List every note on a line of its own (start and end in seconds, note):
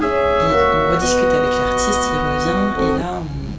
0.00 0.51 C#4
0.00 0.50 G#4
0.00 1.01 C#5
0.00 1.00 E5
0.51 1.01 A#3
0.51 3.01 F#4
1.00 2.76 B3
1.00 2.74 B4
1.00 3.00 D#5
2.74 3.01 C4
2.74 2.99 A4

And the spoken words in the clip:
et on rediscute avec l'artiste, il revient, et là,